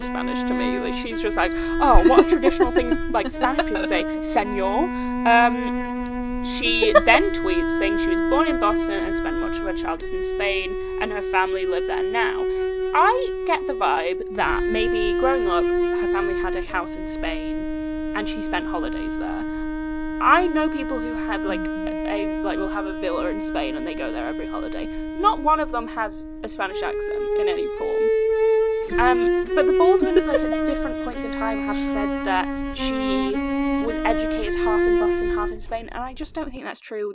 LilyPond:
\new Staff \with { instrumentName = "viola" } { \time 4/4 \tempo 4 = 54 b4 e'2 dis'4 | b2 e'2~ | e'4 fis'2.~ | fis'4 f'2 dis'4~ |
dis'1~ | dis'1 | gis'4 a'4 f'8 fis'8 dis'4 | cis'4. c'8 cis'8 dis'8 f'4 | }